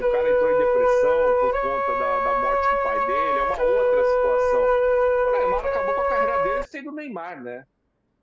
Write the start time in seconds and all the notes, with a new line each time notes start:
0.00 B4
1.52 C#5
3.57 B4
5.62 C#5